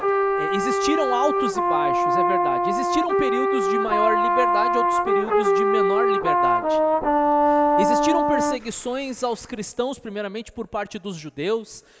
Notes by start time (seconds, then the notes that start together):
0.00 G4
1.54 F4
3.09 G4
3.89 F4
5.05 G4
5.30 G#4
5.43 G4
6.23 F4
6.62 D#4
7.03 D4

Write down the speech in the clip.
é, existiram altos e baixos, é verdade. Existiram períodos de maior liberdade, outros períodos de menor liberdade. Existiram perseguições aos cristãos, primeiramente por parte dos judeus,